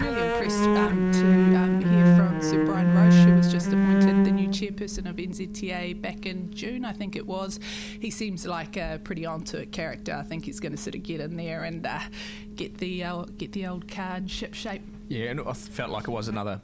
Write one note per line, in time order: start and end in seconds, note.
0.01 0.44 A#3
0.44 0.89 G#3
0.90 1.81 F#3
1.83 2.29 F3
2.29 2.73 D#3
2.73 3.62 F3
3.62 4.53 G3
4.53 16.35 G#3